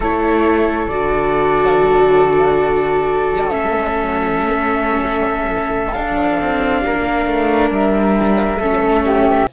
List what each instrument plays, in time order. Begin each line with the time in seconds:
0.00 cello A3, viola E4, flute A4 C#5
0.87 cello D3, viola F#4, flute D5
3.50 cello A3, viola C#4, flute E5
5.92 cello D4, viola D4, flute F5
6.40 cello C4
6.85 cello A#3, flute A#4
7.26 cello A3
7.70 cello G3, flute E5
8.59 cello A3, viola C#4, flute A4
9.05 flute G4